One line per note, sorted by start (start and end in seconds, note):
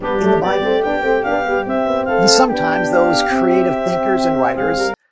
0.00 0.19 G3
0.00 0.21 B3
0.00 0.41 D4
0.00 0.42 G4
0.19 0.40 F#3
0.19 0.41 A3
0.41 0.63 G3
0.41 0.60 B3
0.41 2.07 G4
0.41 0.82 D5
0.60 0.84 A3
0.60 0.81 C4
0.82 1.02 B3
0.82 1.01 D4
0.82 1.23 G5
1.01 1.23 A3
1.01 1.22 C4
1.23 1.46 B3
1.23 1.43 D4
1.23 1.64 F5
1.43 1.66 G3
1.43 1.64 B3
1.66 1.86 C4
1.66 2.47 C4
1.66 2.04 E5
1.86 2.06 B3
2.04 2.47 A3
2.04 2.48 A4
2.04 2.46 F5
2.47 3.29 B3
2.47 3.30 D4
2.47 4.55 G4
2.47 2.91 G5
2.91 3.33 F5
3.29 4.53 C4
3.29 4.94 C4
3.29 4.55 E5
4.55 4.75 G#3
4.55 4.75 G#4
4.55 4.94 F5
4.75 4.94 G3
4.75 4.94 A#4